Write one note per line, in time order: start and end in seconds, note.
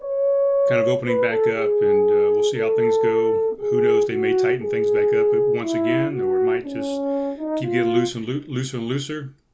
0.00 1.02 C#5
1.05 1.30 B4
1.30 1.55 A4
1.55 2.54 G#4
2.54 3.55 A4
3.58 4.08 G#4
4.08 4.59 F#4
4.60 5.60 G#4
5.60 6.11 E4
6.11 6.62 F#4
6.63 7.37 C#4
7.37 7.62 D#4
7.62 8.13 F4